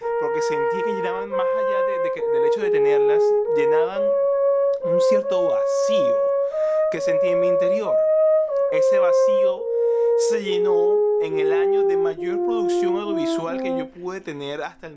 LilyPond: \new Staff \with { instrumentName = "horn" } { \time 4/4 \tempo 4 = 138 ais'2. c''4~ | c''4 ais'4 gis'2 | ais'4 cis''2 c''4 | cis''2. dis''4 |
cis''2 dis''4. cis''8 | c''2 ais'2 | gis'2 g'2 | f'2 e'4 c'4 | }